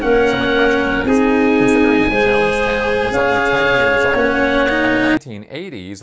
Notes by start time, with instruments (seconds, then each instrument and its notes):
0.00 tuba A#3, cello C#4, clarinet A#4, oboe F#5
1.03 tuba C4, cello D#4, clarinet G#4, oboe G#5
2.10 tuba G#3, cello G#4, clarinet C5
3.10 tuba C#4, clarinet C#5, oboe F5
4.14 tuba A#3, cello C#4, oboe F#5
4.69 cello D#4